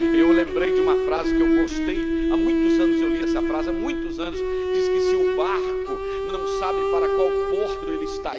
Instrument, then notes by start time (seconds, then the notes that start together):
viola
0.00 E4
0.47 F#4
1.22 E4
1.69 D#4
1.94 E4
4.32 F#4
5.85 G4